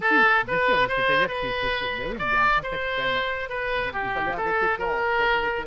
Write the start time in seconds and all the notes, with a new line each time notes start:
0.00 A4
0.47 B4
0.88 C5
1.27 B4
2.19 D5
2.62 C5
3.49 B4
3.92 G4
4.36 A4
4.78 A#4